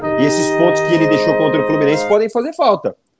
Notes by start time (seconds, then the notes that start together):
0.00 D#3 D#4 G4 D#5
0.94 G#3 C5
1.91 F5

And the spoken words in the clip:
E esses pontos que ele deixou contra o Fluminense podem fazer falta.